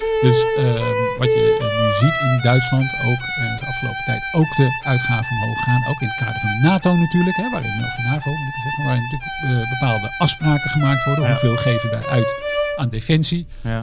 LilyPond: \new Staff \with { instrumentName = "violin" } { \time 4/4 \tempo 4 = 150 a'2 b'4 a'4 | d''4 e''4 fis''4 g''4 | fis''4 g''2 a''4 | g''4 a''2 g''4~ |
g''4 a''2 g''8 fis''8 | g''8 a''2~ a''8 g''4~ | g''2 fis''4 e''4 | d''2 cis''4 d''4 | }